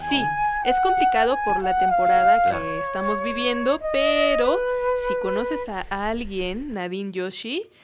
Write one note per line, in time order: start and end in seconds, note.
0.00 0.62 G#5
0.62 1.26 F#5
1.28 1.60 G#5
1.61 1.90 F#5
1.90 2.51 F5
2.51 3.79 C#5
3.80 4.42 D#5
4.42 5.70 B4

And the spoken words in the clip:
Sí, es complicado por la temporada Claro. que estamos viviendo, pero si conoces a alguien, Nadine Yoshi,